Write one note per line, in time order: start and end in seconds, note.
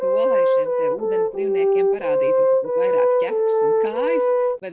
0.00 0.65 C5
0.65 0.98 B4
0.99 1.31 A4
1.33 1.99 G4
2.00 2.64 C5
2.64 3.28 B4
3.28 3.92 A4
3.92 4.57 B4